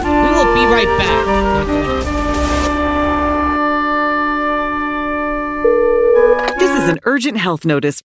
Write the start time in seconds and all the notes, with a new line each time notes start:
0.00 D4 F4 D5 A5
0.42 A#3
0.75 A#5
0.85 G4
1.02 A3 C5
1.24 G3 D5
1.43 A#4
1.65 D4 D#5 A5
1.85 C4
2.04 D4 F#4 D5
6.13 B3 G#5
6.54 C#4 F4 C#5
6.79 B4